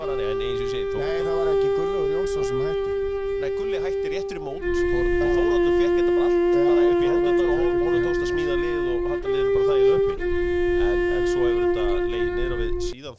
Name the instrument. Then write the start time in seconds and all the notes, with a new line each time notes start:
viola
0.01 G4
4.60 F4
9.23 G4
10.18 F4